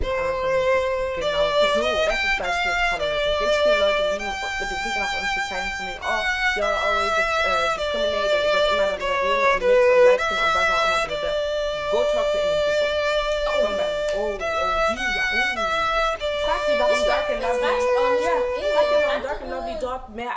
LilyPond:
\new Staff \with { instrumentName = "violin" } { \time 4/4 \tempo 4 = 100 c''2 d''4 dis''8 g''8 | f''4 d''2 g''4~ | g''2 fis''4 e''4~ | e''4 d''2 cis''4 |
b'4 e''4. d''4.~ | d''1 | e''4 fis''4 e''4 d''4~ | d''4 b'2 d''4 | }